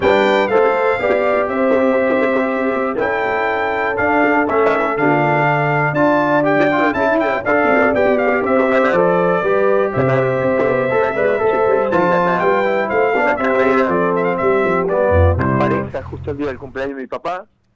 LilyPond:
<<
  \new Staff \with { instrumentName = "trumpet" } { \time 4/4 \tempo 4 = 121 g''4 f''2 e''4~ | e''2 g''2 | f''4 e''4 f''2 | a''4 g''4 a''8 g''8 f''4 |
g''8 f''8 e''4 d''2 | e''1 | a''4 g''4 f''4 e''4 | d''8 e''16 f''16 e''4 d''4 c''4 | }
  \new Staff \with { instrumentName = "horn" } { \time 4/4 b'4 c''4 d''4 c''4~ | c''2 a'2~ | a'1 | d''2 e''4 d''4~ |
d''4 c''2 b'4 | c''2~ c''8 d''8 c''4~ | c''4 b'4 c''8 d''8 g'4 | a'4 g'4. f'8 e'4 | }
  \new Staff \with { instrumentName = "trombone" } { \time 4/4 d'4 a'4 g'2~ | g'2 e'2 | d'4 cis'4 d'2 | f'4 g'8 f'8 e'4 a'4 |
g'2 a'4 g'4~ | g'2 a'8 b'8 a'4 | f'4. e'4 d'8 c'4~ | c'2 b4 g4 | }
  \new Staff \with { instrumentName = "tuba" } { \time 4/4 g4 a4 b4 c'4~ | c'2 cis'2 | d'4 a4 d2 | d'2 cis'4 d'8 c'8 |
b4 c'4 f4 g4 | c4 c'8 b8 a8 gis8 a8 g8 | f4 g4 a8 b8 c'4 | f4 g8 f8 g8 f,8 c4 | }
>>